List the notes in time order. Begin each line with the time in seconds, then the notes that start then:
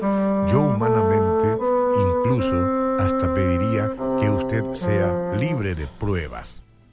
0.00 G3
0.79 A3
1.58 B3
2.36 C4
3.97 C3
4.80 F3